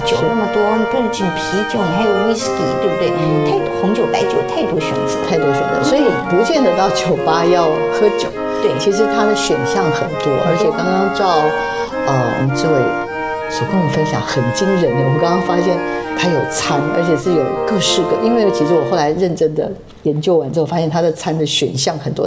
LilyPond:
<<
  \new Staff \with { instrumentName = "clarinet" } { \time 4/4 \tempo 4 = 101 f''2 g''4 f''4 | dis''2 cis''2 | dis''4 f''4 fis''8 f''8 dis''4 | cis''2 dis''4 f''4 |
fis''8 f''8 dis''4 f''4 g''4 | gis''4 f''4 g''8 gis''8 ais''4 | gis''4 ais''4. gis''8 g''4 | f''4 dis''2 d''4 | }
  \new Staff \with { instrumentName = "violin" } { \time 4/4 d''2 dis''4 d''4 | c''4. a'8 ais'2 | gis'2 cis''8 ais'8 c''4 | gis'4 ais'4 gis'2 |
ais'4 c''4 cis''2 | c''4 ais'2. | c''4 ais'2.~ | ais'4 c''2 ais'4 | }
  \new Staff \with { instrumentName = "saxophone" } { \time 4/4 ais'2.~ ais'8 gis'8 | g'4 f'2 fis'4 | dis'4 cis'2 gis'8 fis'8 | f'2 dis'4 cis'4~ |
cis'4 gis'2 ais'4 | dis'4 f'4 dis'2~ | dis'4 f'2 dis'4 | f'4 g'4 f'2 | }
  \new Staff \with { instrumentName = "bassoon" } { \time 4/4 ais2 dis'4 ais4 | c'4 f4 ais2 | c'4 cis'8 c'8 ais8 fis8 gis4 | cis4 ais4 c'4 cis'4 |
ais4 gis4 cis'4 ais4 | c'4 d'4 dis'4 g4 | gis4 ais4 d'4 dis'4 | d'4 c'8 ais8 a4 ais4 | }
>>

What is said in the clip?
酒那么多，你不是仅啤酒，你还有 whisky，对不对？嗯，太红酒、白酒太多选择，太多选择，所以不见得到酒吧要喝酒。对，其实它的选项很多，而且刚刚照呃我们这位。所跟我们分享很惊人的，我刚刚发现他有餐，而且是有各式各。因为其实我后来认真的研究完之后，发现他的餐的选项很多。